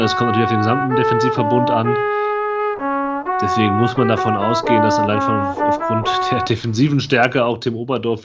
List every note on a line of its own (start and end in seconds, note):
0.00 0.89 F#4
0.89 1.36 A4
1.36 1.82 D4
1.84 2.77 G#4
2.78 3.25 C#4
3.25 3.95 F#4
3.96 4.16 G4
4.16 4.39 F#4
4.40 4.63 E4
4.65 5.10 D4
5.10 5.56 C#4
5.58 5.79 D4
5.79 6.02 E4
6.04 6.51 F#4